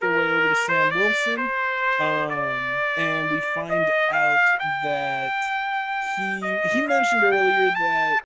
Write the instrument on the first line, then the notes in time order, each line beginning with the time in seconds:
trumpet
0.01 A#4
0.68 C5
0.90 D5
1.37 C5
2.29 D5
3.69 D#5
4.12 F5
4.59 G5
6.41 D#5
6.88 F5
7.31 G5
7.75 A5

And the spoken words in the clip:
their way over to Sam Wilson, um, and we find out that he he mentioned earlier that